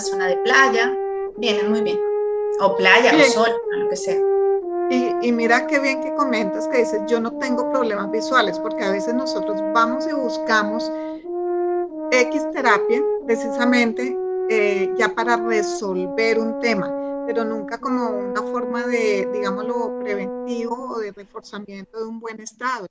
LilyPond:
\new Staff \with { instrumentName = "horn" } { \time 4/4 \tempo 4 = 91 g'2 gis'2 | ais'4. gis'8 g'4 f'4 | dis'2. d'4 | dis'1~ |
dis'4 f'4 dis'4 gis'4 | cis'4 fis'2 f'4 | cis'2. b4~ | b1 | }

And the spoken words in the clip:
zona de playa. Vienen muy bien. O playa, o sol, lo que sea. Y, y, mira qué bien que comentas que dices, yo no tengo problemas visuales, porque a veces nosotros vamos y buscamos X terapia precisamente eh, ya para resolver un tema, pero nunca como una forma de, digámoslo, preventivo o de reforzamiento de un buen estado,